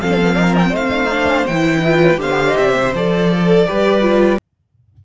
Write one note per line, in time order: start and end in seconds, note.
0.00 0.71 F3
0.00 1.10 C4
0.00 0.35 A4
0.00 0.55 F5
0.35 0.69 A#4
0.57 0.75 G5
0.69 1.45 A3
0.69 1.79 C5
0.69 1.46 F5
1.11 1.47 D4
1.46 2.18 E3
1.46 1.84 E4
1.46 2.19 G5
1.84 2.17 F4
1.84 2.20 B4
2.17 2.54 D3
2.17 2.90 G4
2.17 3.30 C5
2.17 2.56 F5
2.56 2.93 C3
2.56 2.93 E5
2.93 3.66 F3
2.93 3.66 A4
2.93 4.38 D5
3.31 3.68 A4
3.66 4.38 G3
3.66 4.01 G4
3.66 4.38 B4
4.01 4.37 F4